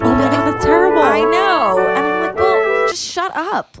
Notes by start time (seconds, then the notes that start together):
0.00 A2 C#4 E4 A4
0.59 A3 D4 F#4
0.88 G#4 B4
1.17 E4 A4 C#5
1.75 F#3 F#4 D5
2.34 A3 G4 C#5 E5
2.52 A4
2.63 G4 B4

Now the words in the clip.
Oh my Like, god, that's terrible. I know. And I'm like, Well, just shut up.